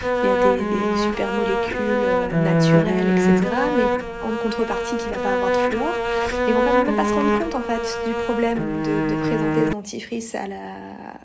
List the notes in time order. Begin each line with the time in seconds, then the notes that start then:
0.02 B3
0.58 G#3
1.13 A#3
1.72 B3
2.31 E3
2.86 F#3
3.42 B3
3.99 A#3
5.14 B3
5.72 A#3
6.30 B3
6.86 G#3
7.41 A#3
8.57 D#3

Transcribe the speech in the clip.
il y a des, super molécules naturelles, etc. Mais en contrepartie qui va pas avoir de fluor, ils vont pas, même pas se rendre compte en fait du problème de, de présenter ce dentifrice à la